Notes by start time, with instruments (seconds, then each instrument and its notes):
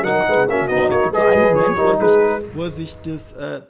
0.00 tuba F#3, trombone D#4, horn A#4, trumpet F#5
0.27 tuba G#3, horn B4
0.48 tuba A#3, trombone C#4, horn F#4, trumpet E5
0.67 tuba B3, trombone D#4, trumpet D#5
0.90 tuba A#3, trumpet C#5
1.10 tuba G#3, trombone G#4, horn B4, trumpet D#5
1.34 tuba F#3
1.54 tuba F3, trumpet C#5
1.76 tuba G3, trombone D#4, horn A#4
1.98 tuba G#3, horn G#4, trumpet B4